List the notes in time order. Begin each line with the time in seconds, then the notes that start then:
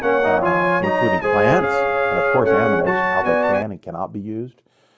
0.00 A#3 C#4 C#5 F#5
0.23 D#4
0.41 F3 F4 G#5
0.81 F#3 D#4 A#5
1.21 G#3 G#4 C5 G#5
1.59 C#4 C#5 F5
2.43 A3 C#4 F#5
2.63 G#3
2.85 F#3 F#4 A5
3.23 B3 D5 G#5
3.43 A5
3.53 G#5